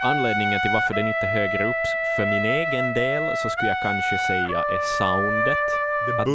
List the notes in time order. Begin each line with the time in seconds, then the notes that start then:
0.00 F#5
0.92 E5
3.57 F#5
4.48 D5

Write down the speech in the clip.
anledningen till varför den inte är högre upp för min egen del så skulle jag kanske säga är soundet. Det Att